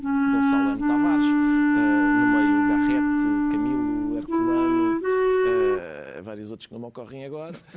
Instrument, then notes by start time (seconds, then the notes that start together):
clarinet
0.00 C#4
0.77 D4
4.28 E4
5.00 F#4